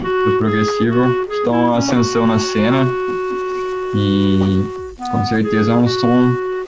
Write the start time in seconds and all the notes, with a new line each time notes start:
0.02 F#4
0.43 G#4
0.87 F#4
1.27 G#4
1.49 E4
1.72 C#4
1.93 F#4
4.95 B3
5.40 G#4
5.82 F#4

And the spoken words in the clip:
do progressivo estão em ascensão na cena e com certeza é um som